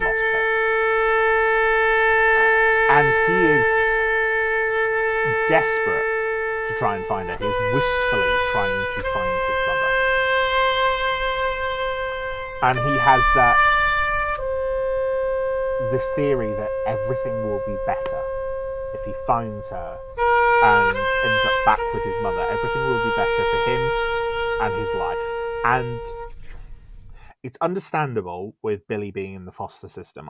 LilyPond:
\new Staff \with { instrumentName = "oboe" } { \time 4/4 \tempo 4 = 73 a'1~ | a'1~ | a'4 b'2 c''4~ | c''2.~ c''8 d''8~ |
d''4. c''2~ c''8~ | c''1~ | c''8 ais'4 c''4 ais'4.~ | ais'1 | }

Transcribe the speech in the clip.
lost her. And he is desperate to try and find her. He is wistfully trying to find his mother. And he has that this theory that everything will be better if he finds her and ends up back with his mother. Everything will be better for him and his life. And it's understandable with Billy being in the foster system.